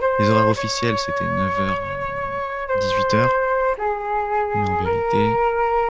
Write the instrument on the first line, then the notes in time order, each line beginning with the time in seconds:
flute
0.00 C5
0.56 C#5
2.68 C5
3.77 G#4
4.84 A#4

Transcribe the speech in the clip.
Les horaires officiels, c'était 9h, 18h, mais en vérité,